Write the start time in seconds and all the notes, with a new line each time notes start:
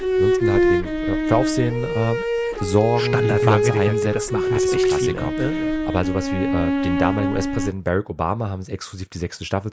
0.00 F#4
0.39 F4
0.85 D#4
1.69 A#4
2.56 G#4
4.28 F#4
5.17 D#4
6.01 C#4